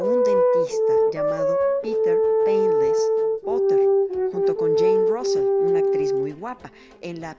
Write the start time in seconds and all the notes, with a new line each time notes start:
0.00 B4
0.69 A4
1.15 D5
1.36 C#5
1.83 A4
3.43 G4
4.09 F#4
4.33 G4
4.55 A4
5.19 G4